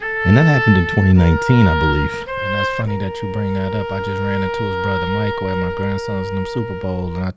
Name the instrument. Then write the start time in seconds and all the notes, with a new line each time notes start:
oboe
0.00 A4
1.16 A#4
2.26 C5
2.86 A#4